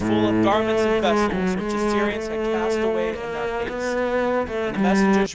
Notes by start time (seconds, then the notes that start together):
0.00 A2
0.52 A3
1.03 G#3
1.32 F#3
1.58 G#3
2.11 A3
3.14 A#3
3.68 B3
4.47 A3
4.75 G3